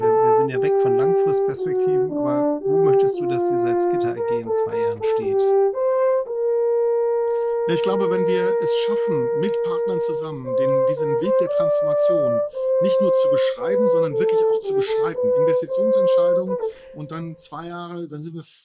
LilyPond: \new Staff \with { instrumentName = "horn" } { \time 4/4 \tempo 4 = 115 a'4 g'2 fis'4 | d'4 g'4 f'2 | ais'8 a'8 ais'8 a'8 g'4 c''4 | ais'1~ |
ais'1 | c''4 ais'8 c''8 d''2 | c''2 b'4 a'4 | g'8 a'8 b'4 c''4. b'16 a'16 | }